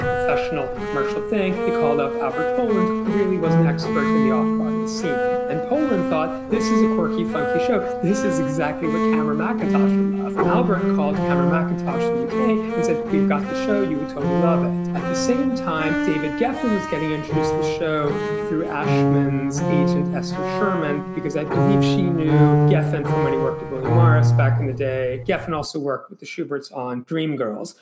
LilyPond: \new Staff \with { instrumentName = "double bass" } { \time 4/4 \tempo 4 = 78 b4 gis4 ais4 b8 a8 | gis8 e8 a4. b4 c'8~ | c'8 a4 b4 c'4 a8~ | a8 g4 f8 g8 f4 ais8 |
a8 ais8 g8 c'4 f4 c'8~ | c'8 d'4 dis'4 dis4 gis8~ | gis8 cis4 f4 fis4. | cis4 d4 dis4 ais,4 | }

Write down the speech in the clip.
a professional commercial thing, they called up Albert Poland, who really was an expert in the off Broadway scene. And Poland thought, this is a quirky, funky show. This is exactly what Cameron Mackintosh would love. Albert called Cameron Mackintosh in the UK and said, We've got the show, you would totally love it. At the same time, David Geffen was getting introduced to the show through Ashman's agent Esther Sherman because I believe she knew Geffen from when he worked at William Morris back in the day. Geffen also worked with the Shuberts on Dreamgirls.